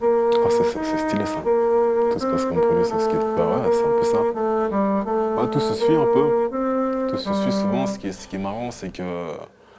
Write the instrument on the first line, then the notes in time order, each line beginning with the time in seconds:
bassoon
0.00 A#3
0.74 D#4
1.43 A#3
2.19 C4
2.53 A#3
2.88 A3
3.63 A#3
4.33 A3
4.70 G3
5.04 A3
5.79 A#3
6.50 C4
7.24 G3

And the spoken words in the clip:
Ah, c'est ça, c'est stylé ça. Tout se passe comme prévu, sauf ce qui est. Bah ouais, c'est un peu ça. Ouais, tout se suit un peu. Tout se suit souvent. Ce qui est, ce qui est marrant, c'est que